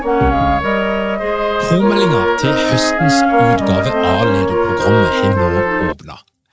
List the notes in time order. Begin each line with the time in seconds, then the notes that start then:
0.00 A#3 C#4 C#5 F#5
0.30 G#3 F5
0.61 G3 A#4 D#5
1.19 G#3 G#4 C5
1.78 A#3 F4 A#4 C#5
2.38 C4 D#4 D#5
2.69 G#4
2.97 C#4 F5
3.27 A#3 C#5
3.57 G3 A#4 D#5
3.84 A3 C5
3.92 C4
4.18 A#3 C#4 C#5
4.49 F4 A#4
4.77 D#3 F#4 C5
5.09 C4
5.35 F3 F4 A4
5.65 D#4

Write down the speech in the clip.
Påmeldinga til høstens utgave av lederprogrammet har nå åpna.